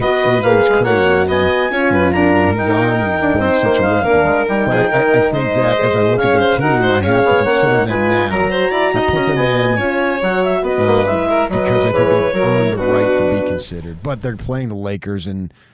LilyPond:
<<
  \new Staff \with { instrumentName = "clarinet" } { \time 4/4 \tempo 4 = 141 dis''4 f''4 fis''4 gis''4~ | gis''4 ais''4 g''2~ | g''4 f''4. g''4.~ | g''8 dis''2 f''4 fis''8~ |
fis''8 f''4 fis''4 gis''4 ais''8~ | ais''2 gis''2 | fis''8 e''8 dis''4 e''4 dis''4 | cis''2 b'2 | }
  \new Staff \with { instrumentName = "violin" } { \time 4/4 b'2 cis''4 dis''4 | cis''8 b'8 ais'2. | c''4. ais'4. gis'8 ais'8~ | ais'8 c''2 cis''8 c''8 ais'8 |
c''8 cis''2 b'4 ais'8 | c''8 d''8 dis''2 cis''4~ | cis''4 b'4. ais'8 b'4~ | b'4 ais'4 fis'2 | }
  \new Staff \with { instrumentName = "horn" } { \time 4/4 fis'4 gis'4 fis'2 | f'2 dis'2~ | dis'4. d'4 dis'4.~ | dis'4. gis'2 fis'8~ |
fis'8 gis'4 cis'8 dis'8 f'4 fis'8~ | fis'2. f'4 | fis'2 e'4 fis'4 | gis'4 fis'8 e'8 d'2 | }
  \new Staff \with { instrumentName = "bassoon" } { \time 4/4 b4 ais8 gis8 ais4 b4 | cis'4 d'4 dis'4. d'8 | c'8 ais8 gis8 ais8 gis8 g8 f8 dis8~ | dis8 gis2 cis'4 dis'8~ |
dis'8 cis'8 b8 ais4 gis4 fis8~ | fis8 e'8 dis'8 cis'8 b4 cis'4 | fis4 b8 ais8 gis4 fis4 | e4 fis4 b,2 | }
>>